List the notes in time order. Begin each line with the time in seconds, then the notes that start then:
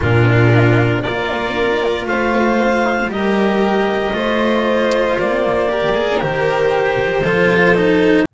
0.00 A#2 D4 F4 A#4
1.02 A#3 A#4 D5
1.08 F4
2.06 A3 C5 F5
3.08 G3 G4 A#4 D#5
4.12 A3 F4 C5
5.18 A#3 D5
5.69 G4 A#4
5.94 G#4
6.19 D#3 G4 C5
7.23 F3 F4 A4
7.75 D#4